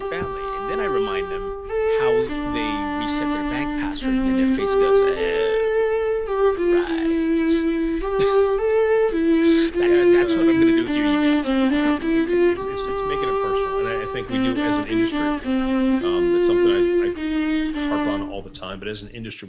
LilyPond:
\new Staff \with { instrumentName = "viola" } { \time 4/4 \tempo 4 = 105 g'2. a'4 | d'2. c'4 | g'4 a'2 g'8 f'8 | e'2 g'4 a'4 |
e'4 f'4 e'4 d'4 | c'8 d'8 e'8 f'8 g'2~ | g'4 c'8 d'8 e'8 d'8 c'4 | f'2 dis'4 d'4 | }